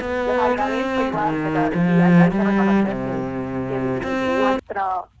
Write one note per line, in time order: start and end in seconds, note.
0.00 0.58 B3
0.58 1.13 C4
1.13 1.70 D#3
1.74 2.31 F3
2.31 2.86 G3
2.86 4.02 C3
4.03 4.59 C4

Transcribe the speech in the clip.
Les agradezco igual, pero sí, hay, que reconocer que, nuestro